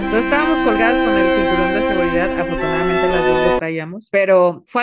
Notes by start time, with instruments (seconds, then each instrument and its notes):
0.00 cello C4, viola E4, violin C5 G5
2.57 viola F#4, violin E5 A5
3.09 cello B3, violin D#5